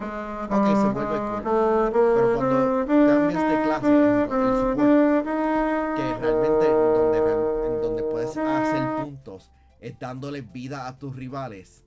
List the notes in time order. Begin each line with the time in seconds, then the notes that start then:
0.00 G#3
0.49 G3
0.94 G#3
1.44 A3
1.92 A#3
2.38 C4
2.86 D4
3.33 D#4
3.81 D4
4.29 C4
4.76 D4
5.24 D#4
6.19 D#3
8.34 D#4